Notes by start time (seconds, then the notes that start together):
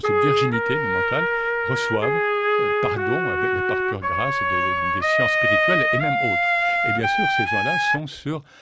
0.02 G#4
0.51 A#4
2.01 G#4
2.96 F#4
4.01 C#5
5.00 D#5
6.00 F5
7.02 G5
7.46 G#5